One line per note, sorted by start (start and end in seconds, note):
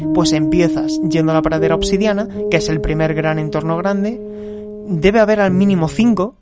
0.00 1.55 D#4
1.55 2.33 G3
2.33 5.45 G#3
5.48 6.23 C#3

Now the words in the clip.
pues empiezas yendo a la pradera obsidiana, que es el primer gran entorno grande. Debe haber al mínimo cinco,